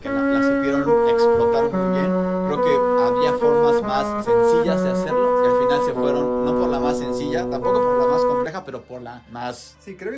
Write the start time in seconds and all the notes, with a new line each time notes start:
0.04 C#4
0.85 A#3
1.71 F#3
2.54 B3
3.39 A#3
3.81 G#3
4.25 A#3
4.65 F#3
5.08 B3
5.92 B2
7.61 B3